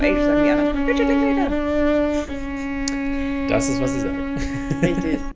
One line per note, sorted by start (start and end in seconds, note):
0.00 0.74 D4
0.74 1.49 C#4
1.49 2.25 D4
2.28 5.32 C#4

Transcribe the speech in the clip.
Age, sagen die anderen Richard Linklater. Das ist, was sie sagen. Richtig.